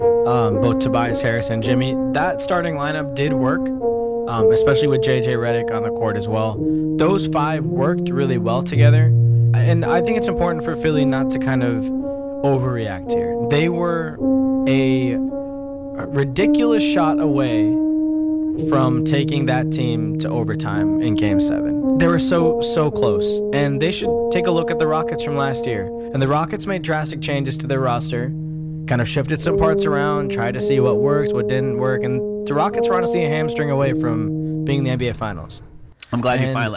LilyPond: \new Staff \with { instrumentName = "tuba" } { \time 4/4 \tempo 4 = 55 ais8 c'8 cis'8 c'8 cis'4 c'8 ais8 | a4 ais4 dis4 f4 | ais,4 ais4 c'4 cis'4 | ais4 c'4 cis'4 d'4 |
dis'4 dis2 dis'8 d'8 | c'8 ais8 gis4 ais2 | dis2. g4 | gis2 ais4 dis4 | }